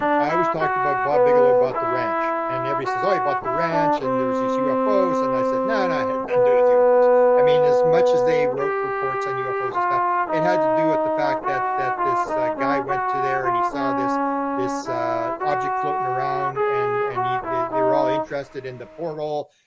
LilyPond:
\new Staff \with { instrumentName = "trombone" } { \time 4/4 \tempo 4 = 105 d'8 e'8 fis'4 b4 e'4~ | e'4 fis'4 e'8 d'8 c'4~ | c'2. b4~ | b2. g'4~ |
g'4 f'4 dis'2 | fis'4 f'8 dis'8 cis'8 fis'4 f'8 | cis'2 e'4 fis'4~ | fis'4 gis'4 fis'8 e'8 dis'4 | }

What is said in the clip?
I always talked about Bob Bigelow bought the ranch, and everybody says, "Oh, he bought the ranch," and there was these UFOs, and I said, "No, no, it had nothing to do with UFOs." I mean, as much as they wrote reports on UFOs and stuff, it had to do with the fact that that this uh, guy went to there and he saw this this uh, object floating around, and and he they, they were all interested in the portal